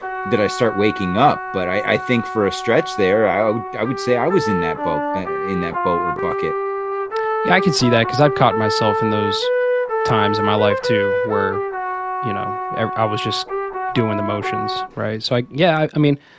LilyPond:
\new Staff \with { instrumentName = "trombone" } { \time 4/4 \tempo 4 = 129 fis'1~ | fis'1~ | fis'16 g'4 a'4 d'4 g'8.~ | g'16 f'4 g'2 a'8.~ |
a'16 g'8 e'8 fis'8 g'8 a'4.~ a'16~ | a'16 b'4 a'4. b'16 c''16 b'8.~ | b'16 a'8 g'8 fis'2~ fis'8.~ | fis'4 g'8 fis'8 e'4 fis'4 | }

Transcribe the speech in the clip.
did i start waking up but i i think for a stretch there i would i would say i was in that boat uh, in that boat or bucket Yeah, I can see that because I've caught myself in those times in my life too, where you know I was just doing the motions, right? So I, yeah, I, I mean,